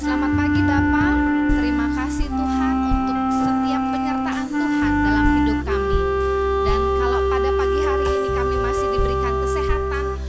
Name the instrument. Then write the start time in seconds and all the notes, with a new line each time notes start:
clarinet
0.00 D4
2.26 C4
4.50 D4
5.66 G4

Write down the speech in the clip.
Selamat pagi Bapak, terima kasih Tuhan untuk setiap penyertaan Tuhan dalam hidup kami. Dan kalau pada pagi hari ini kami masih diberikan kesehatan